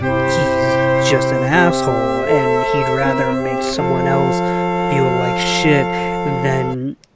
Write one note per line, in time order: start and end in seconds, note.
0.00 1.50 C3
0.00 1.51 E4
0.00 1.51 G4
0.00 1.50 C5
1.50 2.24 C4
1.50 2.25 G4
1.50 6.74 C5
1.50 3.75 E5
2.24 2.99 A3
2.24 2.98 A4
2.98 3.77 C4
2.98 3.35 A#4
3.37 3.74 G4
3.75 6.74 F3
3.75 6.74 A4
3.75 6.74 F5